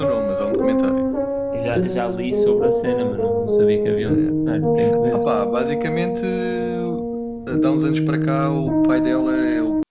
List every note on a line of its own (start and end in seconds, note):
0.00 0.55 C#4
0.58 1.13 C4
1.13 1.71 C#4
1.74 2.30 F#3
2.30 2.59 G#3
2.60 2.84 A#3
2.84 3.13 B3
3.18 3.46 A#3
3.46 4.03 G#3
4.06 4.62 D#3
4.62 7.49 A#3
7.49 8.65 D#3
8.67 9.82 D#4